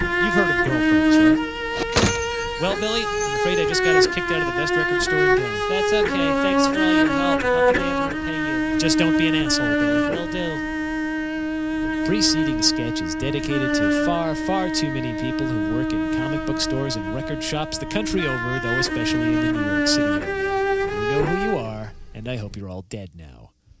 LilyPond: \new Staff \with { instrumentName = "cello" } { \time 4/4 \tempo 4 = 89 f'4 dis'4 ais'2 | gis'4. fis'8 f'4. fis'8 | gis'4 cis'4 dis'8 cis'8 b8 cis'8 | dis'2 d'4 dis'4~ |
dis'1 | d'4 dis'2.~ | dis'2. f'4 | dis'4 d'4 g'4 gis'8 g'8 | }